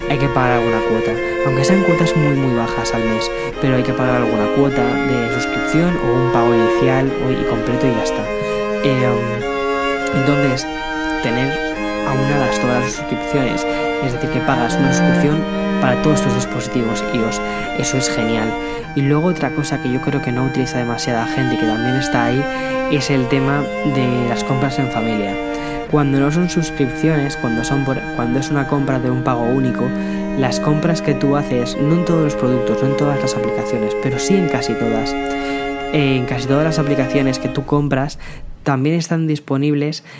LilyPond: <<
  \new Staff \with { instrumentName = "violin" } { \time 4/4 \tempo 4 = 51 cis''4 c''4 cis''4 dis''4 | f''4 cis''4 dis''2 | f''4 g''4 gis''4 f''4 | g''4 dis''4 f''2 |
g''1 | f''2 g''2~ | g''4 dis''2 c''4~ | c''4 f''2 dis''4 | }
  \new Staff \with { instrumentName = "violin" } { \time 4/4 ais'4 c''4 ais'4 gis'4~ | gis'4 ais'4 gis'8 ais'8 c''4 | cis''8 c''8 ais'4 c''4 ais'4~ | ais'2 c''4 ais'4~ |
ais'2. c''4~ | c''4 ais'2.~ | ais'2. gis'4~ | gis'1 | }
  \new Staff \with { instrumentName = "viola" } { \time 4/4 f'2. dis'4 | cis'8 dis'8 f'4 dis'4 gis'4~ | gis'4 dis'2 d'4 | dis'8 d'8 dis'2 d'4 |
dis'1~ | dis'4 d'4 dis'2~ | dis'1~ | dis'4 cis'2 dis'4 | }
  \new Staff \with { instrumentName = "cello" } { \time 4/4 ais4 a4 ais4 c'4 | cis'4 ais4 c'4 gis4 | cis'4 dis'4 gis4 ais4 | dis8 f8 g4 gis4 ais4 |
dis2 dis'8 d'8 c'8 ais8 | gis4 ais4 dis2~ | dis4 g2 gis4~ | gis4 cis'2 c'4 | }
>>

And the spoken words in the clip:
hay que pagar alguna cuota, aunque sean cuotas muy muy bajas al mes, pero hay que pagar alguna cuota de suscripción o un pago inicial y completo y ya está. Em, entonces, tener aunadas todas las suscripciones, es decir, que pagas una suscripción para todos tus dispositivos iOS. Eso es genial. Y luego otra cosa que yo creo que no utiliza demasiada gente y que también está ahí es el tema de las compras en familia. Cuando no son suscripciones, cuando son cuando es una compra de un pago único, las compras que tú haces, no en todos los productos, no en todas las aplicaciones, pero sí en casi todas, en casi todas las aplicaciones que tú compras también están disponibles